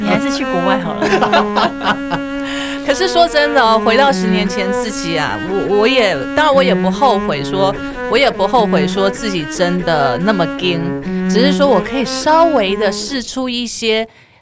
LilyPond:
\new Staff \with { instrumentName = "cello" } { \time 4/4 \tempo 4 = 147 cis'4 c'4 gis2 | cis'2. b4 | ais4 gis4 fis4 b4 | cis'4 dis'8 cis'8 c'4 cis'4 |
fis4 gis4 cis4 cis'8 b8 | ais8 gis8 fis4 b8 cis'8 dis'8 cis'8 | b4 cis'4 cis4 fis4~ | fis8 gis8 ais8 c'8 cis'4 gis4 | }